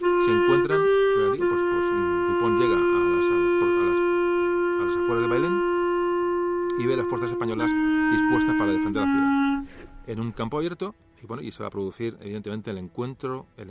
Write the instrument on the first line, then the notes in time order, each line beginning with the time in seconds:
clarinet
0.00 F4
0.67 G4
1.37 F4
7.57 D#4
8.92 C#4